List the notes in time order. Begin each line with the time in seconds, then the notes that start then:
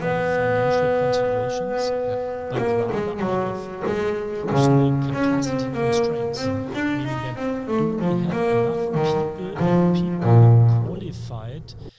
0.00 B3
2.58 A#3
2.92 G#3
3.19 F#3
3.86 G#3
4.51 C#3
5.13 C#4
5.44 C4
5.73 A#3
6.36 C4
6.74 D4
7.04 D#4
7.36 C4
7.67 A3
7.99 F3
8.32 A#3
8.94 D#3
9.59 F3
10.23 A#2